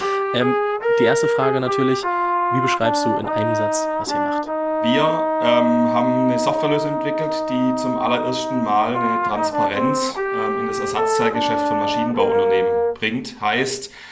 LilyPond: \new Staff \with { instrumentName = "trombone" } { \time 4/4 \tempo 4 = 148 g'4 gis'4 ais'4. gis'8 | g'4 f'2 d'4 | dis'2 d'4 dis'4~ | dis'1~ |
dis'1~ | dis'2 f'4 dis'8 d'8 | c'4 g'2 a'4 | d'2 ais2 | }